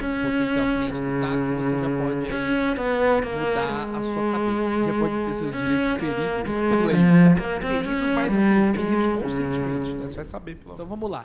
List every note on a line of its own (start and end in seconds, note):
0.00 0.90 C#4
0.90 2.29 C#3
2.30 2.76 C#4
2.76 3.22 B3
3.22 3.68 A#3
3.68 5.52 G#3
5.52 5.99 C#4
5.99 6.45 A#3
6.46 6.90 G#3
6.90 7.37 F3
7.38 7.61 A#3
7.62 7.84 C4
7.84 8.28 C#4
8.28 8.74 G3
8.76 9.21 G#3
9.21 10.13 C#3